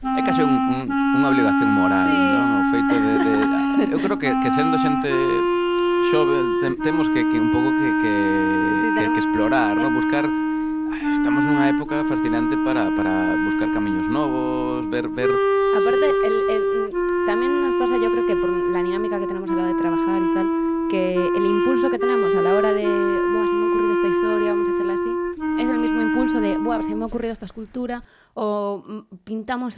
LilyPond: \new Staff \with { instrumentName = "clarinet" } { \time 4/4 \tempo 4 = 71 c'4 cis'2.~ | cis'4 c'4 f'2 | dis'1~ | dis'4 d'4 dis'2~ |
dis'2 g'2 | f'2. e'4~ | e'4 f'4 g'4 f'4~ | f'2 dis'2 | }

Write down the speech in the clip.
É case un, un, unha obligación moral, sí. non? O feito de, de... Eu creo que, que sendo xente xove te, temos que, que un pouco que, que, sí, que, que explorar, eh... non? Buscar ah, estamos nunha época fascinante para, para buscar camiños novos, ver... ver Aparte, o sea, el, el, también nos pasa, yo creo que por la dinámica que tenemos a la hora de trabajar y tal, que el impulso que tenemos a la hora de, Buah, se me ha ocurrido esta historia, vamos a hacerla así, es el mismo impulso de, Buah, se me ha ocurrido esta escultura, o mm, pintamos